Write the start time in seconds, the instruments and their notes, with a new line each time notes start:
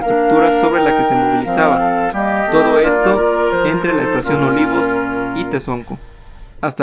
0.00 bassoon A#3, clarinet D4, oboe A#4, flute F5
0.72 bassoon D#3, clarinet D#4, flute G5
1.11 clarinet D4
1.44 bassoon F3, clarinet C4, flute F5
1.78 oboe A4
2.10 bassoon G3, clarinet A#3, oboe G4, flute D#5
2.45 bassoon A3, clarinet C4
2.80 bassoon A#3, clarinet D4, oboe F4, flute D5
2.99 clarinet D#4
3.15 clarinet F4, oboe A#4
3.51 bassoon F3, flute C5
3.86 clarinet D#4, oboe A4
4.21 bassoon A#2, clarinet C#4, oboe F4, flute A#4